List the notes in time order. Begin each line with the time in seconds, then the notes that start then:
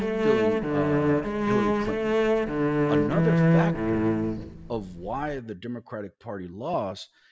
0.00 A3
0.62 D3
1.23 G#3
1.86 A3
2.47 D3
3.13 E3
3.74 A2